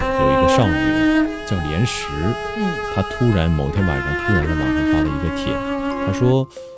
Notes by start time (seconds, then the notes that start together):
0.00 C4
0.62 D#4
1.25 G#4
3.80 F4
4.45 D#4
5.06 C#4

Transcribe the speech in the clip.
有一个少女叫莲石，嗯，她突然某天晚上突然在网上发了一个帖，她说。